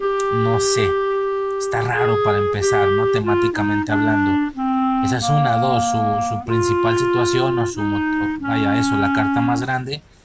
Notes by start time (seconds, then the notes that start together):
0.00 G4
1.93 G#4
2.58 G4
3.22 F4
3.52 D#4
3.87 D4
4.54 C4
5.18 A#3
6.46 F4
7.73 D#4
8.40 C#4